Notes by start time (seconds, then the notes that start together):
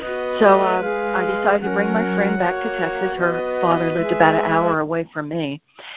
0.00 B3 F#4 B4 D#5
0.42 A3
0.78 G#3 G#4 F5
1.58 F#3 C#4 A#4 F#5
2.36 A#3 C#5
2.43 F#4
3.16 B3 B4 D#5
3.96 G#3 G#4 E5